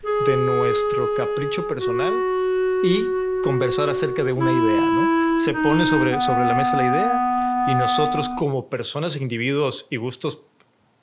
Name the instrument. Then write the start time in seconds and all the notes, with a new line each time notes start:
clarinet
0.03 G#4
1.77 F#4
4.37 E4
5.52 D#4
6.10 B3